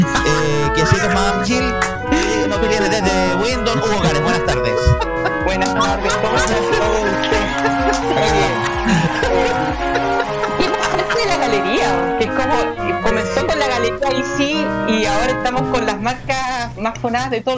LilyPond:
<<
  \new Staff \with { instrumentName = "flute" } { \time 4/4 \tempo 4 = 120 cis''4. dis''8 f''4 fis''4~ | fis''4 gis''4 fis''8 e''4.~ | e''4 dis''4 cis''4 fis''8 e''8 | dis''4 cis''4 dis''4 f''4 |
g''4 gis''4. fis''4 f''8~ | f''8 dis''2 f''4 fis''8~ | fis''8 gis''4 f''8 dis''2 | cis''4 dis''4 c''4 gis'4 | }
  \new Staff \with { instrumentName = "oboe" } { \time 4/4 gis'4 a'4 b'4 cis''4 | b'2 ais'4 b'4 | cis''4 b'4 gis'4 ais'4 | b'4 ais'4 gis'2 |
cis''2 c''8 ais'4 gis'8 | ais'8 c''2 cis''4.~ | cis''8 dis''4 cis''4 c''16 ais'16 c''4 | gis'4 ais'4 gis'4 dis'4 | }
  \new Staff \with { instrumentName = "clarinet" } { \time 4/4 e'4. fis'8 gis'4 a'4 | dis'4 e'8 dis'8 cis'4 gis'4 | fis'2 e'8 dis'8 cis'4 | gis'8 fis'8 f'4 dis'4 cis'4~ |
cis'8 dis'8 f'4 dis'8 cis'8 dis'8 f'8 | g'8 gis'2. cis'8~ | cis'8 dis'4 f'8 ais'4 gis'8 fis'8 | f'4 dis'2 c'4 | }
  \new Staff \with { instrumentName = "bassoon" } { \time 4/4 cis'8 b8 a4 gis4 fis4 | b4 e4 fis4 gis4 | ais4 b4 e4 fis4 | gis4 ais4 c'4 cis'8 c'8 |
ais4 gis4. ais8 c'8 cis'8~ | cis'8 gis2 cis'4 ais8~ | ais8 c'8 ais8 gis8 fis4 gis4 | cis4 g4 gis4 gis,4 | }
>>